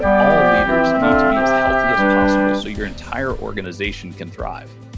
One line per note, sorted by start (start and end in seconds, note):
0.00 0.34 G3
0.00 0.65 B3
0.00 0.99 G4
0.00 0.65 D5
0.34 0.65 F3
0.65 0.98 E3
0.65 1.95 C4
0.65 1.97 E5
0.99 1.31 D3
0.99 1.32 F4
1.33 1.96 C3
1.33 2.66 G4
1.96 2.61 G3
1.96 2.62 D4
1.96 2.62 B4